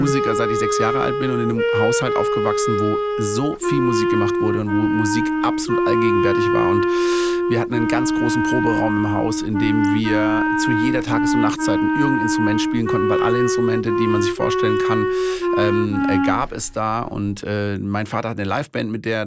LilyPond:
\new Staff \with { instrumentName = "clarinet" } { \time 4/4 \tempo 4 = 117 gis'2. ais'4 | gis'2. f'4~ | f'4 dis'2 f'4~ | f'2. dis'4~ |
dis'2~ dis'8 d'4 dis'8~ | dis'4. d'4 dis'4.~ | dis'4 fis'2 f'4 | fis'2 f'4 cis'4 | }